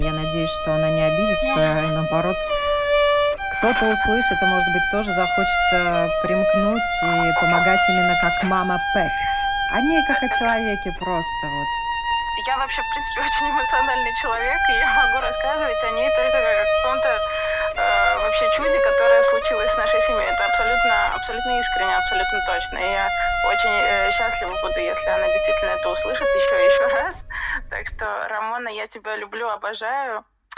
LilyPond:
\new Staff \with { instrumentName = "violin" } { \time 4/4 \tempo 4 = 71 dis''2. d''4 | g''2 f''4 dis''4 | f''2 g''2~ | g''4 ais''2 a''4~ |
a''4 g''4 dis''2~ | dis''4 f''8 dis''8 cis''4 dis''4 | f''4 fis''2 f''4~ | f''4 dis''2 cis''4 | }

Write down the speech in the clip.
Я надеюсь, что она не обидится, и наоборот, кто-то услышит и, может быть, тоже захочет э, примкнуть и помогать именно как мама ПЭП. О ней как о человеке просто вот. Я вообще, в принципе, очень эмоциональный человек, и я могу рассказывать о ней только как о каком-то э, вообще чуде, которое случилось с нашей семьей. Это абсолютно, абсолютно искренне, абсолютно точно. И я очень э, счастлива буду, если она действительно это услышит еще и еще раз. Так что, Рамона, я тебя люблю, обожаю.